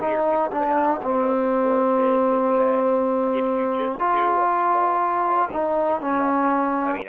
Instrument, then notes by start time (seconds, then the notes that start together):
trombone
0.00 D#4
0.50 D4
1.02 C4
3.99 F4
5.52 D#4
6.00 C#4